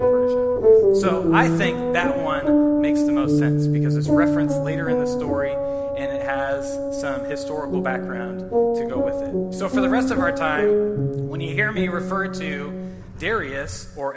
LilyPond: \new Staff \with { instrumentName = "tuba" } { \time 4/4 \tempo 4 = 148 b4. a8 g8 fis8 e4 | b4 cis'4 d'2 | d2 d'4 cis'4 | b4 cis'2.~ |
cis'2. fis4~ | fis4 ais4 cis'4 fis4 | c'4 cis'4 gis4 cis4~ | cis4 fis2. | }